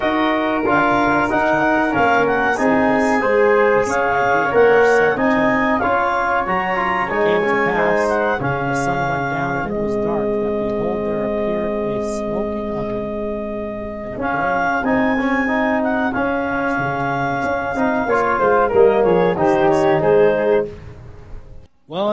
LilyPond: <<
  \new Staff \with { instrumentName = "clarinet" } { \time 4/4 \tempo 4 = 93 dis''4 f''4 fis''4 f''8 fis''8 | gis''2 f''4 fis''4 | gis''4 f''4 ais''4 gis''4~ | gis''8 fis''8 f''2 dis''4~ |
dis''1~ | dis''2 f''4 gis''4~ | gis''8 fis''8 f''2.~ | f''4 dis''8 cis''8 c''8 cis''8 c''4 | }
  \new Staff \with { instrumentName = "flute" } { \time 4/4 ais'1 | gis'4 c''4 cis''2 | dis''4 cis''2. | c''4 gis'2.~ |
gis'1~ | gis'1~ | gis'1 | cis''8 c''8 ais'8 gis'8 g'4 gis'4 | }
  \new Staff \with { instrumentName = "trombone" } { \time 4/4 fis'4 f'4 dis'4 cis'4 | dis'4 gis'2 ais'4 | dis'4 f'4 fis'8 f'8 dis'8 cis'8 | dis'4 cis'2 c'4~ |
c'1~ | c'2 cis'4 dis'8 cis'8 | dis'4 cis'2~ cis'8 dis'8 | f'4 ais4 dis'2 | }
  \new Staff \with { instrumentName = "tuba" } { \time 4/4 dis'4 d'4 dis'4 ais4 | c'4 gis4 cis'4 ais4 | c'4 cis'4 fis4 gis4~ | gis4 cis2 gis4~ |
gis1~ | gis2 cis'4 c'4~ | c'4 cis'4 cis4 cis'8 c'8 | ais8 gis8 g8 f8 dis4 gis4 | }
>>